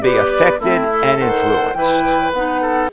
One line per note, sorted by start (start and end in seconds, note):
0.00 0.59 B3
0.00 0.58 G4
0.00 0.59 B4
0.00 0.59 D5
0.59 1.17 A3
0.59 0.88 C4
0.59 1.16 E4
0.59 1.18 E5
0.89 1.74 A4
1.18 1.74 D#3
1.18 1.77 C5
1.18 1.73 F#5
1.73 2.32 E3
1.73 2.32 E4
1.73 2.61 B4
1.73 2.31 G5
2.32 2.89 B3
2.32 2.89 D#4
2.32 2.89 F#5
2.61 2.89 A4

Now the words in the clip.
be affected and influenced.